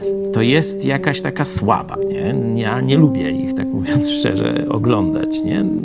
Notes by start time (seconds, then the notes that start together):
0.00 G3
0.95 F#3
1.94 G3
2.89 C4
3.85 D4
4.82 D#4